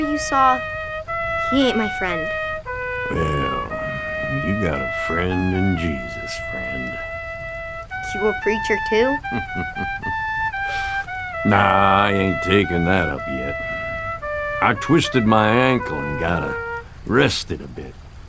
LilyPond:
\new Staff \with { instrumentName = "trumpet" } { \time 4/4 \tempo 4 = 114 dis''2 e''4 fis''4 | dis''4 b'4 cis''4 dis''4~ | dis''4 e''4 gis''8 fis''8 e''4~ | e''2. fis''4 |
a''4. g''8 fis''8 g''8 a''4 | g''4 fis''8 e''8 d''4 e''4 | fis''4 e''2 d''4 | cis''8 d''16 e''16 cis''4 b'4 ais'4 | }